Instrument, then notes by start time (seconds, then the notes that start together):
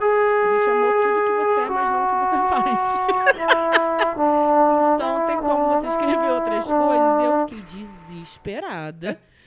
trombone
0.00 G#4
1.67 F#4
3.35 E4
4.16 D4
4.99 E4
5.41 D4
5.83 E4
6.66 D4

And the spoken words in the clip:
A gente amou tudo que você é, mas não o que você faz. então tem como você escrever outras coisas? E eu fiquei desesperada.